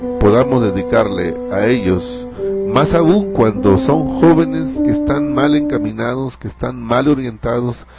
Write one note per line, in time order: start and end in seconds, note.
0.00 2.35 B3
2.36 3.54 G3
3.55 4.72 C4
4.75 5.89 D4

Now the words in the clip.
podamos dedicarle a ellos, más aún cuando son jóvenes que están mal encaminados, que están mal orientados,